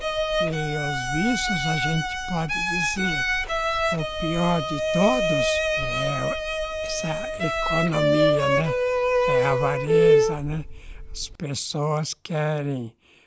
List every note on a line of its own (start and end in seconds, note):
0.00 0.49 D#5
0.52 2.48 F#5
2.48 2.96 G#5
2.96 3.45 F#5
3.48 3.97 E5
3.97 7.39 D#5
7.39 7.88 E5
7.93 8.38 D5
8.38 8.63 C#5
8.64 9.86 B4
9.86 10.35 A4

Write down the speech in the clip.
E os vícios, a gente pode dizer, o pior de todos é essa economia, né? É a avareza, né? As pessoas querem